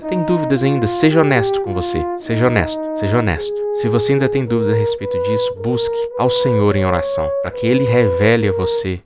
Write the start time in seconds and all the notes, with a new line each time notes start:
0.02 D#4
0.54 F4
1.10 G4
1.64 F4
2.20 D#4
3.34 G#4
4.46 A#4
4.99 B4
5.56 A#4
6.10 B4
6.66 C#5
7.50 B4
8.36 A#4